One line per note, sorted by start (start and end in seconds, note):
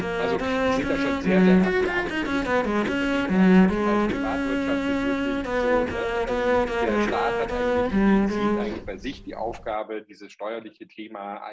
0.00 0.39 A#3
0.39 0.80 C4
0.83 1.24 C#4
1.25 1.64 F#3
1.64 1.84 F#4
1.86 2.06 F4
2.09 2.25 D#4
2.25 2.45 C#4
2.45 2.65 B3
2.65 2.85 G#3
2.88 3.29 C#4
3.29 3.69 F#3
3.69 4.10 G#3
4.12 5.45 C#4
5.45 5.86 B3
5.90 6.28 A#3
6.28 6.67 B3
6.67 6.87 A#3
6.87 7.08 G#3
7.09 7.49 A#3
7.49 7.90 B3
7.91 8.29 G3
8.29 8.70 G#3